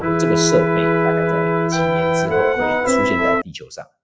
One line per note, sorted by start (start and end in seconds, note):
0.00 2.28 E3
0.00 2.57 E4
0.00 1.73 G#4
0.00 1.71 B4
1.71 2.29 B4
1.71 2.28 G5
2.28 2.55 A3
2.28 2.57 C5
2.28 2.86 F#5
2.55 2.83 B3
2.55 2.83 D#4
2.55 3.14 B4
2.83 3.42 C4
2.83 3.40 E4
2.83 3.42 E5
3.17 3.42 A4